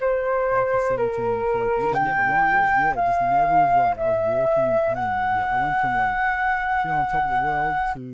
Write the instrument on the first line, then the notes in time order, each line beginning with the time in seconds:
flute
0.00 C5
0.97 A#4
1.93 G5
2.95 F5
3.96 E5
4.94 F#5